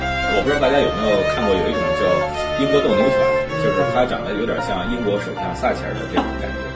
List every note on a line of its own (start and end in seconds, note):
0.00 0.43 F5
0.46 0.60 F#5
0.60 1.72 D#5
1.72 2.29 C#5
2.34 2.88 D#5
2.88 3.45 C5
3.49 4.06 C#5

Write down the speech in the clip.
我不知道大家有没有看过有一种叫英国斗牛犬。就是它长得有点像英国首相撒切尔的这种感觉，